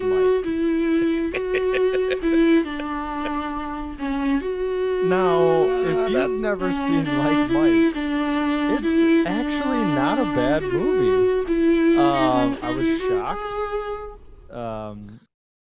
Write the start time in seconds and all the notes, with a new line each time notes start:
0.00 F#4
0.44 E4
1.31 F#4
2.22 E4
2.64 D4
3.98 C#4
4.41 F#4
6.59 C#4
7.05 D4
7.48 E4
7.94 D4
8.82 E4
9.27 D4
10.60 F#4
10.70 F4
10.78 F#4
11.47 E4
12.13 D#4
12.31 C#4
12.62 D#4
12.79 E4
12.99 F#4
13.26 G#4